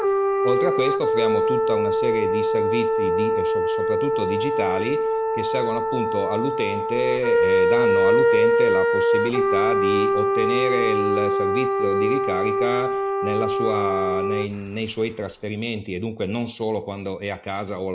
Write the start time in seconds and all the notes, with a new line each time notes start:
0.00 G4
1.00 A4
7.22 A#4
9.32 G4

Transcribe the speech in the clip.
Oltre a questo offriamo tutta una serie di servizi, di, eh, soprattutto digitali, che servono appunto all'utente, eh, danno all'utente la possibilità di ottenere il servizio di ricarica sua, nei, nei, suoi trasferimenti e dunque non solo quando è a casa o al